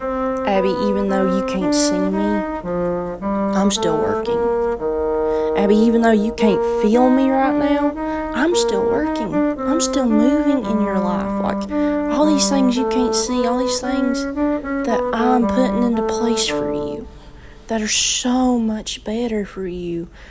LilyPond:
\new Staff \with { instrumentName = "bassoon" } { \time 4/4 \tempo 4 = 113 c'4 b4 c'4 d'4 | dis'4 f4 g4 a4 | ais4 dis2. | ais4 dis'4 d'4 dis'4 |
ais4 dis'8 d'8 c'4 d'4 | g2 d'4 g4 | a4 b4 cis'4 d'8 cis'8 | b8 a8 g4 a4 d4 | }